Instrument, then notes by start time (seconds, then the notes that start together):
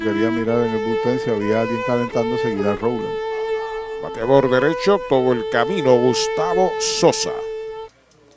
violin
0.00 E4
0.47 A4
1.40 B4
2.11 A4
2.56 G#4
2.81 A4
4.20 B4
5.11 A4